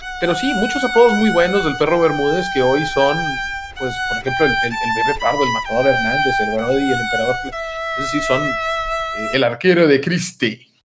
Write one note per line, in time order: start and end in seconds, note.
0.00 1.85 F#5
1.85 3.72 G5
3.76 4.23 F#5
4.25 4.70 G5
4.70 5.17 A5
5.19 5.65 B5
5.65 6.58 G5
6.58 7.51 F#5
7.51 9.37 E5